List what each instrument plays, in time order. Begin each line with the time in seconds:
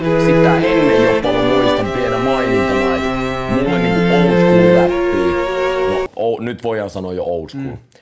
0.00 cello E3, viola E4, violin G#4 B4
0.60 cello A3, violin A4 C5
1.22 cello B3, viola D4, violin G4 D5
1.81 cello C4, viola C4, violin E5
3.04 cello C3
3.64 cello F3, violin A4 F5
4.27 viola F4, violin C5
4.88 cello A#3, violin A#4 C#5
5.46 viola F#4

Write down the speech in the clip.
Sitä ennen jopa mä muistan pienä mainintana, että mulle niinku old school räppiä, no o, nyt voidaan sanoa jo old school, mm.